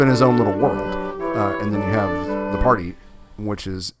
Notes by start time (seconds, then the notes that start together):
0.00 D3 D4 F#4 A4
0.58 G3 G4 B4
0.85 F#3
1.16 E3 E4 C#5
1.70 F#3 D4 A4 D5
1.95 D3
2.26 G3 B4
2.53 G4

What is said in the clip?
in his own little world. Uh, and then you have the party, which is